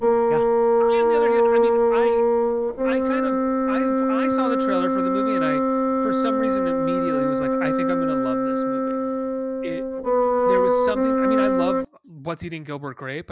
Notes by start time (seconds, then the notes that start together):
0.00 A#3
2.76 C4
10.03 B3
10.93 C4